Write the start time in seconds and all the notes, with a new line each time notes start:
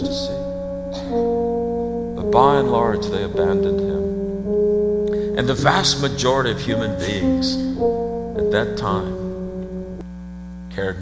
0.00 C#4
1.10 A#3
2.20 G#3
3.32 G3
4.44 G#3
5.58 C#3
6.66 C#4
7.20 C4
7.78 A#3
8.33 G#3
8.88 F#3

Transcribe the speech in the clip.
to see. But by and large, they abandoned him. And the vast majority of human beings at that time cared